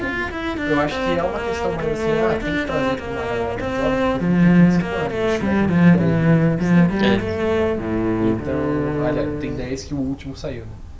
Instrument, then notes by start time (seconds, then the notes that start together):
cello
0.00 F4
0.31 E4
0.57 D4
0.90 C4
1.19 A#3
1.81 A3
2.41 D4
2.68 C4
2.98 A#3
3.59 C4
4.19 F3
4.81 A#3
5.10 A3
5.41 G3
5.68 F3
5.98 E3
6.60 F3
6.89 G3
7.20 A3
7.78 A2
8.39 D3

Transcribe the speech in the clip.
Rei Leão. Eu acho que é uma questão mais assim, ah, tem que trazer pra uma galera mais jovem, porque o filme tem 25 anos, o Shrek não tem 10 direito. Sim, é verdade. sabe? Então, aliás, tem 10 que o último saiu, né?